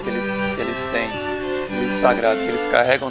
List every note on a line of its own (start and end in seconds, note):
0.00 0.55 G3
0.00 1.11 G4
0.00 0.57 B4
0.00 0.57 G5
0.56 1.11 C4
0.56 1.09 E5
0.56 1.67 A5
1.09 1.67 D4
1.09 1.67 F#4
1.09 1.36 D5
1.41 1.68 C5
1.67 2.23 G3
1.67 2.21 D4
1.67 2.21 B4
1.67 2.23 G5
2.21 2.48 A3
2.21 2.48 C4
2.21 2.76 A4
2.21 2.76 F5
2.48 2.76 B3
2.48 2.76 D4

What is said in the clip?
que eles que eles têm, o livro sagrado que eles carregam